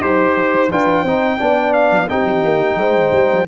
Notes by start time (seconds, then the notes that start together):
0.00 D#4 G4 C5
0.71 D4 F4 B4 G5
1.02 C4 D#4 C5
1.39 B3 D4 D5
1.73 F5
2.09 C4 D#4 G4 G5
2.44 A#3
2.76 G#3 C5
3.11 G3